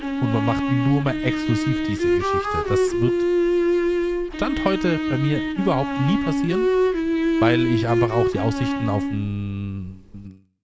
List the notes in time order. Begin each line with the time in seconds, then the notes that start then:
0.00 C#4
1.05 D#4
1.99 F4
2.20 G4
2.43 G#4
2.65 F#4
2.90 F4
4.33 D#4
5.55 C#4
6.49 F#4
6.93 E4
7.88 F4
8.09 F#4
8.33 C#4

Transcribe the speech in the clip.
und man macht nur mal exklusiv diese Geschichte. Das wird Stand heute bei mir überhaupt nie passieren, weil ich einfach auch die Aussichten auf ein